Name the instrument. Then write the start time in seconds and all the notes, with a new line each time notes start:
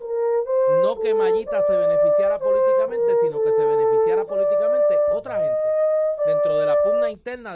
horn
0.00 A#4
0.46 C5
0.95 A4
1.46 D5
2.40 C5
2.88 A#4
3.31 A4
4.28 D5
5.25 D#5
6.18 D5